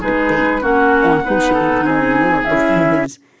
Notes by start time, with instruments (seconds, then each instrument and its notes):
0.00 bassoon G#3, clarinet D#4, oboe G#4, flute B4
0.61 bassoon A#3, clarinet C#4, oboe F#4, flute F#5
1.23 bassoon B3, clarinet D#4, oboe B4
1.53 oboe A4
1.83 bassoon C4, oboe G#4, flute G#5
2.44 bassoon C#4, clarinet E4, flute E5